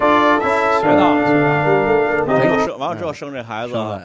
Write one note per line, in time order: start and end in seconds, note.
0.00 0.40 D4
0.00 0.40 F4
0.00 1.63 A4
0.00 0.40 D5
0.40 0.82 C#4
0.40 0.84 E4
0.40 0.81 E5
0.82 1.24 D4
0.82 2.27 D4
0.82 2.26 F5
1.25 1.65 D3
1.63 1.85 G3
1.63 2.04 A#4
1.86 2.06 A3
2.07 2.26 A#3
2.07 2.27 A4
2.26 2.67 C4
2.26 2.67 D#4
2.26 2.48 G4
2.26 2.67 D#5
2.49 2.67 A4